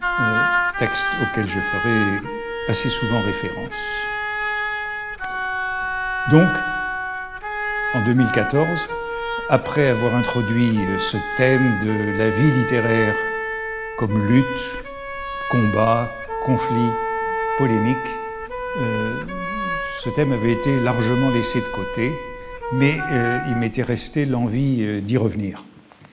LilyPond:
\new Staff \with { instrumentName = "oboe" } { \time 4/4 \tempo 4 = 81 f'4 g'4 gis'4 ais'4~ | ais'4 gis'2 fis'4~ | fis'2 gis'4 fis'8 gis'8 | ais'4 b'4. a'8 gis'4 |
a'2. b'4 | cis''2 a'2~ | a'4 b'4 cis''4 b'4~ | b'2~ b'8 ais'8 fis'4 | }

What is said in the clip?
euh, texte auquel je ferai assez souvent référence. Donc, en 2014, après avoir introduit ce thème de la vie littéraire comme lutte, combat, conflit, polémique, euh, ce thème avait été largement laissé de côté, mais euh, il m'était resté l'envie euh, d'y revenir.